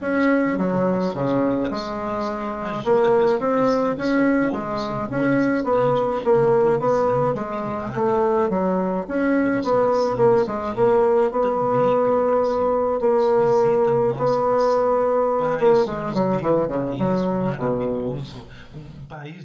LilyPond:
\new Staff \with { instrumentName = "bassoon" } { \time 4/4 \tempo 4 = 106 cis'4 fis4 cis4 gis4~ | gis4 ais4 c'4 cis'4 | gis4 cis'4 b4 ais4 | b4 gis4 a4 fis4 |
cis'4 b4 ais8 gis8 ais4 | b2. ais4~ | ais4 b2~ b8 ais8 | gis8 fis8 e8 cis8 fis4 b,4 | }